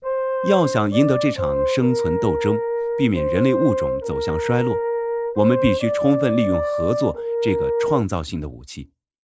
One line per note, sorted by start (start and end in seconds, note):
0.02 0.91 C5
0.91 1.36 D5
1.36 1.80 C5
1.80 3.13 A#4
3.13 4.02 C5
4.02 5.35 A#4
5.35 5.80 C5
5.80 7.14 D5
7.14 8.04 A#4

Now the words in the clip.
要想赢得这场生存斗争，避免人类物种走向衰落。我们必须充分利用合作这个创造性的武器，